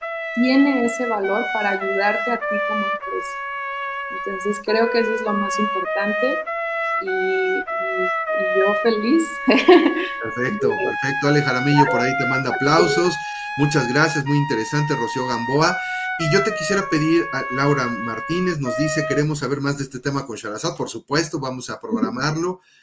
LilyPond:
\new Staff \with { instrumentName = "trumpet" } { \time 4/4 \tempo 4 = 100 e''2 fis''4 e''4 | d''4 cis''2~ cis''8. b'16~ | b'8. cis''4 dis''4 e''4 fis''16~ | fis''8. e''4 dis''4 cis''4~ cis''16~ |
cis''4.~ cis''16 gis''4 fis''4 f''16~ | f''8. fis''4 gis''2 ais''16~ | ais''2 fis''4 e''8 dis''8 | cis''2. dis''4 | }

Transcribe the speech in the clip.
tiene ese valor para ayudarte a ti como empresa. Entonces creo que eso es lo más importante y, yo feliz. Perfecto, perfecto. Ale Jaramillo por ahí te manda aplausos. Muchas gracias, muy interesante, Rocío Gamboa. Y yo te quisiera pedir, a Laura Martínez nos dice, queremos saber más de este tema con Sharazad, por supuesto, vamos a programarlo.